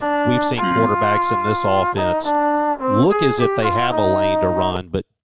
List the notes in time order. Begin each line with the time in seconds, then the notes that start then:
0.00 D4
0.58 F4
1.96 D#4
2.24 D4
2.79 C4
3.10 G#4
3.38 G4
3.62 F4
3.90 D#4